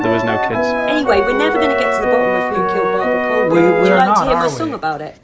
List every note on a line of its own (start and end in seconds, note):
0.00 0.50 C#4
0.00 0.26 E4
0.00 0.27 C#5
0.00 0.50 A5
0.26 0.51 F#4
0.26 0.52 D#5
0.51 1.05 B3
0.51 1.01 E4
0.51 0.76 E5
0.51 1.02 G#5
0.76 1.01 D#5
1.03 1.28 A#3
1.03 3.49 F#4
1.03 1.28 C#5
1.03 1.55 F#5
1.28 1.51 G#3
1.28 1.53 B4
1.51 2.01 A#3
1.51 2.02 C#5
1.51 2.01 E5
2.01 2.53 B3
2.01 2.52 B4
2.01 2.51 D#5
2.53 3.02 F#3
2.53 3.04 A#4
2.53 2.99 C#5
2.99 3.52 B3
2.99 4.00 B4
2.99 3.49 D#5
3.49 4.00 G#3
3.49 3.99 G#4
3.49 4.00 F5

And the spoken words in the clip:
there was no kids. Anyway, we're never going to get to the bottom of who killed Barbara Colby. We- Would you like not, to hear my are song about it?